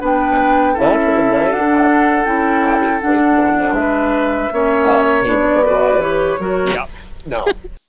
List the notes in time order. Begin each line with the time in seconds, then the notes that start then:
0.00 B3 D4 B4 G5
0.73 C#4 E4 A4 E5
1.50 D4 F#5
2.25 C#4 E4 G5
3.00 D4 F#5
3.72 G#3 E5
3.79 B4
4.51 A#3 C#4 C#5
5.24 B3 D4 D5
5.65 F#4 B4
5.97 E3 G4 C#5
6.39 F#3 F#4 A#4